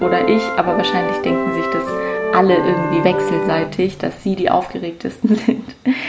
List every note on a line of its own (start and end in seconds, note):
0.00 0.62 A3
0.00 0.62 C4
0.00 0.63 A4
0.00 0.62 F5
0.62 1.25 B3
0.62 1.25 D4
0.62 1.87 G4
0.62 1.24 D5
1.24 2.18 C4
1.24 1.86 C4
1.24 1.86 E5
1.86 2.47 F#3
1.86 2.46 A4
1.86 2.47 D5
2.18 2.47 A3
2.46 3.09 D3
2.46 3.71 D4
2.46 2.77 G4
2.46 3.10 C5
2.80 3.10 F#4
3.10 3.73 G3
3.10 3.72 G4
3.10 3.72 B4